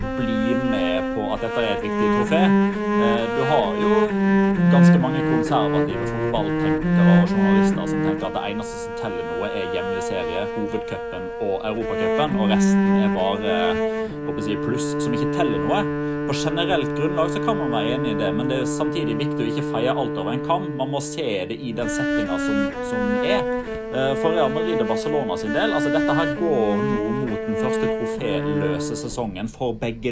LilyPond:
\new Staff \with { instrumentName = "cello" } { \time 4/4 \tempo 4 = 66 c'4. ais8 gis8 g8 gis8 ais8 | gis8 g8 f8 dis8 d8 ais,8 dis8 f8 | g8 dis8 ais2.~ | ais4 a8 g4 a4 d8~ |
d1~ | d1 | d'8 cis'8 b4 a2 | d'4 gis4 a4 d4 | }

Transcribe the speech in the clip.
bli med på at dette er et viktig trofé. Eh, du har jo ganske mange konservative fotballtenkere og journalister som tenker at det eneste som teller noe, er hjemlig serie, hovedcupen og europacupen, og resten er bare pluss som ikke teller noe. På generelt grunnlag så kan man være enig i det, men det er samtidig viktig å ikke feie alt over en kam. Man må se det i den settinga som, som, er. Eh, for Real Madrid og Barcelona sin del, altså dette her går nå mot den første troféløse sesongen for begge